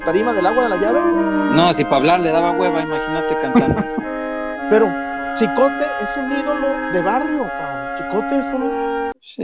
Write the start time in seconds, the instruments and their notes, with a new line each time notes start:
0.00 bassoon G#2, clarinet D#4, oboe G#4, flute C5
0.57 bassoon G#3
0.84 flute D5
1.11 bassoon G3, oboe A#4, flute D#5
1.72 bassoon G#3, oboe C5, flute F5
2.28 bassoon A#3, clarinet D4, oboe A#4
2.86 bassoon D#3, clarinet D#4, flute G5
3.98 bassoon C4, oboe G#4, flute D#5
4.56 bassoon C#4, clarinet C#4, flute F5
5.15 bassoon C#3
5.72 bassoon C#4
6.25 bassoon C4, clarinet D#4, flute G#5
7.41 bassoon C#4, clarinet C#4, flute F5
8.57 bassoon A#3, oboe A#4, flute G5